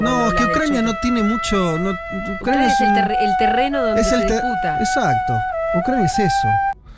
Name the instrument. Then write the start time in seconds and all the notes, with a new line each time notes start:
flute
0.00 D#5
0.60 E5
2.45 G5
3.06 F#5
3.70 E5
4.29 F#5
5.52 E5
5.81 F#5
6.12 G5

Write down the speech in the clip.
No, es que Ucrania no tiene mucho. No, Ucrania, Ucrania es el, un- terre- el terreno donde es se el ter- disputa. Exacto. Ucrania es eso.